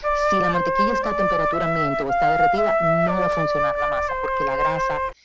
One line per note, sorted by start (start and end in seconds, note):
0.02 0.53 D5
0.53 1.03 C5
1.03 1.52 D5
1.52 2.04 E5
2.07 2.56 F5
2.56 3.07 E5
3.07 4.08 D5
4.08 5.10 C5